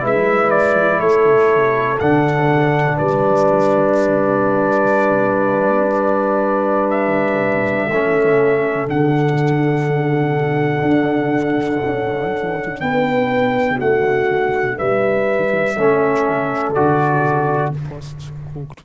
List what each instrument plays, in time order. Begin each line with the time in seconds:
0.00 tuba G#3, trombone E4, horn B4, trumpet E5
0.50 trumpet D5
1.00 tuba A3, horn A4, trumpet C#5
1.99 tuba D3, trombone D4, trumpet F#5
2.96 tuba G3, horn B4, trumpet D5
6.90 trumpet E5
7.88 tuba A3, trombone C#4, horn A4
8.86 tuba D3, trombone D4, trumpet F#5
10.81 tuba D4
11.85 tuba C#4
12.80 tuba B3, horn B4, trumpet G5
13.75 tuba A3, horn F#4, trumpet F#5
14.77 tuba G3, horn B4, trumpet E5
15.76 tuba A3, trombone C#4, horn A4
16.74 tuba D3, trombone F#4, trumpet D5